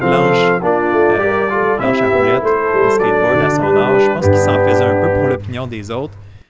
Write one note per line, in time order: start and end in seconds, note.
0.00 0.62 F3
0.00 0.60 C4
0.00 0.61 A4
0.00 0.60 F5
0.62 0.92 A#3
0.62 1.18 D4
0.62 1.22 F4
0.62 1.79 D5
0.92 1.18 A3
1.18 1.78 G3
1.18 1.48 G4
1.18 1.52 A#4
1.50 1.78 F4
1.50 1.82 A4
1.78 2.11 C4
1.78 2.98 E4
1.78 2.41 G4
1.78 2.39 E5
2.12 2.42 B3
2.41 2.73 A3
2.41 3.28 A4
2.41 2.98 C5
2.73 2.98 G3
2.98 3.28 F#3
2.98 4.19 D4
2.98 3.58 D5
3.28 3.61 D3
3.28 3.58 F#4
3.60 4.21 G3
3.60 4.20 G4
3.60 4.21 B4
4.19 5.42 G2
4.19 5.38 B3
4.19 5.40 D4
4.19 5.42 G4